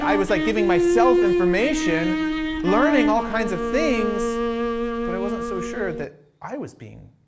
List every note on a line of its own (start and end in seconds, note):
0.00 0.26 D4
0.28 0.55 D#4
0.55 1.58 F4
1.58 2.64 D#4
2.65 3.15 D4
3.15 6.04 A#3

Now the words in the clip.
I was like giving myself information, learning all kinds of things, but I wasn't so sure that I was being